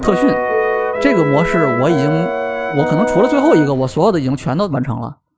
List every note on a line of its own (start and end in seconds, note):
0.00 0.48 B3
0.00 0.95 F#4
0.00 1.85 B4
0.00 0.92 D#5
0.48 0.94 A3
0.92 1.86 G#3
0.92 2.76 E4
0.92 1.85 E5
1.85 2.79 A#3
1.85 2.77 C#5
1.85 3.73 F#5
2.76 3.72 B3
2.76 3.68 D#4
2.76 3.69 B4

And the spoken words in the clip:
特训这个模式，我已经我可能除了最后一个，我所有的已经全都完成了。